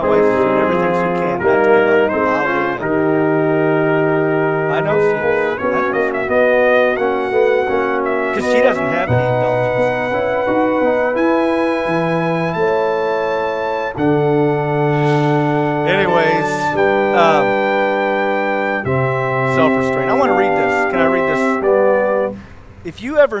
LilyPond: <<
  \new Staff \with { instrumentName = "trumpet" } { \time 4/4 \tempo 4 = 86 gis'2 ais'4 c''4 | ais'2. b'4 | cis''8 dis''16 e''16 dis''4 fis''4. e''8 | dis''8 e''8 fis''2. |
gis''2 a''2 | fis''2. a''4 | g''2. e''4~ | e''4 f''4 e''4 d''4 | }
  \new Staff \with { instrumentName = "horn" } { \time 4/4 dis'4 f'4 dis'4. f'8 | g'2. gis'4 | fis'1~ | fis'4 b'2.~ |
b'2 cis''2 | a'1 | b'2. g'4~ | g'1 | }
  \new Staff \with { instrumentName = "trombone" } { \time 4/4 c'2 ais4 c'8 cis'8 | dis'1 | cis'4 b4 cis'8 b8 cis'4 | b8 cis'8 dis'4. e'8 fis'8 dis'8 |
e'1 | d'1~ | d'2. c'4~ | c'4 d'4 c'4 b4 | }
  \new Staff \with { instrumentName = "tuba" } { \time 4/4 gis8 g8 f4 g4 gis4 | dis2. gis8 ais8 | b8 ais8 b4 ais8 a8 ais4 | b4 b,4 b8 cis'8 dis'8 b8 |
e'4 e4 a2 | d2. fis4 | g2. c4 | c'4 b4 c'4 g4 | }
>>